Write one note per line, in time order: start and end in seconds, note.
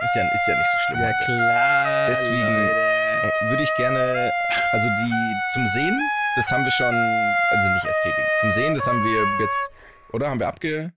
0.00 0.92 F5
0.93 1.38 F#5
1.38 1.84 F5
1.84 4.13 D#5
4.13 5.06 F5
5.10 5.98 F#5
5.98 6.44 G#5
6.46 6.91 F#5
6.91 7.83 F5
7.84 8.76 D#5
8.78 9.70 C#5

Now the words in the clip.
Ist ja, ist ja nicht so schlimm Ja heute. klar, Deswegen- Leute. Äh, Würde ich gerne, also die zum Sehen, das haben wir schon, also nicht Ästhetiken. Zum Sehen, das haben wir jetzt, oder? Haben wir